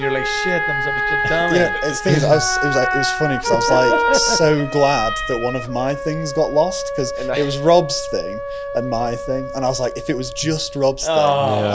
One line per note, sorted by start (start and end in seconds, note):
0.00 2.26 G#4
2.30 3.43 F#4
3.43 4.56 A#4
4.56 5.68 D#5
5.68 11.05 C#5